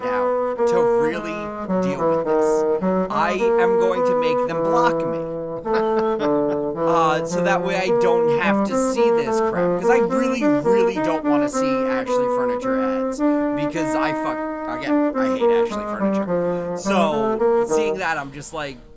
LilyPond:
\new Staff \with { instrumentName = "bassoon" } { \time 4/4 \tempo 4 = 107 b4 ais4 gis4 fis8 e8 | dis4 fis8 gis8 ais4 b4 | e2 a4 d4 | e4 f4 ais4 g8 c'8 |
ais8 a8 f8 ais8 c'8 d'8 ais8 dis'8 | d'8 c'4 b4 c'4 d'8~ | d'8 dis'2 d'8 c'8 ais8 | gis8 g8 f4 g8 a8 ais8 dis8 | }